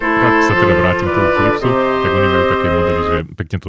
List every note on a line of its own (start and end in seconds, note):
0.00 0.52 A3
0.00 0.53 E4
0.00 1.04 A4
0.00 1.05 C5
0.52 1.06 F3
0.52 1.60 F4
1.04 1.34 E3
1.04 1.58 B4
1.04 1.59 D5
1.34 1.59 D3
1.59 2.13 C3
1.59 2.68 G4
1.59 3.20 C5
1.59 3.20 D#5
2.14 3.20 C4
2.68 3.20 G#4